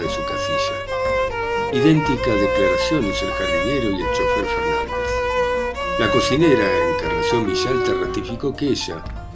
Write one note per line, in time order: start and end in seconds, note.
0.00 0.86 C#5
0.87 1.29 C5
1.29 1.71 A#4
1.71 1.93 G#4
1.95 2.16 A#4
2.16 3.00 C5
3.00 3.97 C#5
4.00 4.42 B4
4.42 4.86 A#4
4.87 5.74 B4
5.74 6.39 C#5
6.39 7.01 B4
7.01 7.44 A#4
7.45 8.31 F#4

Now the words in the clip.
de su casilla. Idéntica declaración hizo el jardinero y el chofer Fernández. La cocinera, Encarnación Villalta, ratificó que ella,